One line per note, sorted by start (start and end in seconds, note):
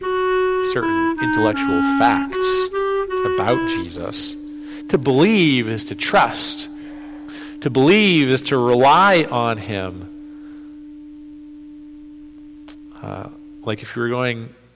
0.01 0.78 F#4
0.79 1.15 E4
1.15 1.51 D#4
1.51 2.28 C#4
2.29 2.67 F#4
2.71 3.07 G4
3.07 3.45 F#4
3.46 3.84 E4
3.84 13.83 D4